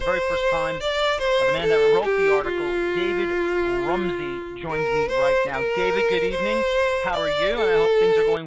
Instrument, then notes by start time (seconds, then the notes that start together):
violin
0.00 C5
0.80 D5
1.19 C5
1.61 A4
2.04 G4
2.44 F4
4.69 A#4
5.08 C5
5.53 A#4
6.31 C5
7.13 D5
7.56 A4